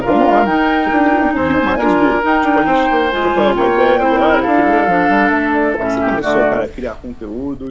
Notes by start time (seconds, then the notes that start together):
0.00 D4 F4 A#4 F5
0.46 D#4 G5
0.90 D4
1.34 C4 C5 G#5
1.78 D4 F4 A#4
2.21 D#4 G5
2.43 D4
2.66 C4 C5
2.90 A#3
3.10 G#3 F4 G#5
3.34 G3
3.55 A#3 C#5 G5
3.98 C4 E4 C5
4.19 A#4
4.41 D4 A4 F5
4.87 F3 D4
5.09 G3
5.30 A3 E5
5.53 D5
5.77 A2 C#4 E5
6.01 G4
6.20 D3 A3 F#4 D5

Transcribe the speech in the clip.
vamos lá. Queria entender um pouquinho mais, Gu. Tipo, a gente trocou uma ideia agora. Queria. Como é que você começou, cara, a criar conteúdo?